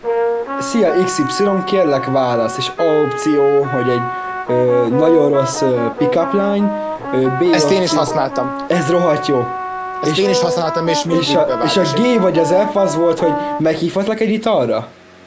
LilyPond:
\new Staff \with { instrumentName = "trombone" } { \time 4/4 \tempo 4 = 141 ais4 cis'4 fis'2~ | fis'2~ fis'8 gis'4.~ | gis'8 fis'2 dis'8 cis'8 b8~ | b8 e'8 dis'8 cis'8 b8 cis'4 dis'8~ |
dis'8 cis'8 fis'8 dis'4 e'8 dis'8 cis'8~ | cis'8 fis'2.~ fis'8 | b4 e'8 d'8 c'8 d'8 e'4~ | e'4 d'4 e'4 d'4 | }